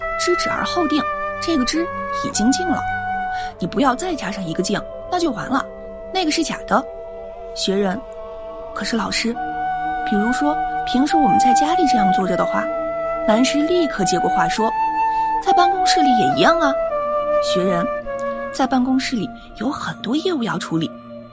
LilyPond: \new Staff \with { instrumentName = "flute" } { \time 4/4 \tempo 4 = 103 e''4 d''2 cis''4 | fis''2 e''2~ | e''1~ | e''1 |
fis''2. g''4 | fis''4 e''2. | fis''4 a''4. g''8 fis''4 | e''4 d''2 cis''4 | }